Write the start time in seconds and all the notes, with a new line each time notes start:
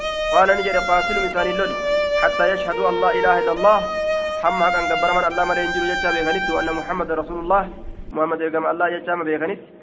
0.00 D#5
0.45 F5
1.36 D5
2.70 A#4
3.56 D#5
4.44 F5
5.29 G5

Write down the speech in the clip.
قال نجد قاتل مثاني لول حتى يشهد أن لا إله إلا الله. حم كان قبر من الله مرين جلو جتشا بيغنت وأن محمد رسول الله محمد يقام الله جتشا بيغنت